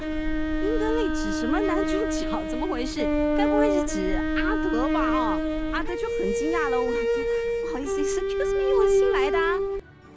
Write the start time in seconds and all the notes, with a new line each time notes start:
0.00 D#4
2.96 D4
3.87 D#4
5.86 A#4
7.84 G4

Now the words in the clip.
英格丽指什么男主角？怎么回事？该不会是指阿德吧？哦。阿德就很惊讶了，我都 不好意思，excuse me，我是新来的啊。